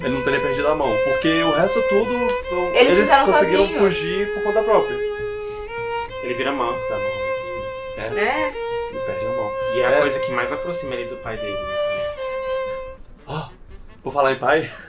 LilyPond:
\new Staff \with { instrumentName = "violin" } { \time 4/4 \tempo 4 = 148 b'2 c''4 d''4 | c''4 b'4 c''2 | ais'4 gis'2.~ | gis'2 ais'4 c''4~ |
c''1 | gis'8 c''8 ais'4 c''2~ | c''1 | d''2 c''2 | }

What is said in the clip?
Ele não teria perdido a mão. Porque o resto tudo. Eles fizeram conseguiram sozinhos. fugir por conta própria. Ele vira manco da mão, né? Tem isso. É, É. ele perde a mão. E é a É. coisa que mais aproxima ele do pai dele, né? Também. Por falar em pai,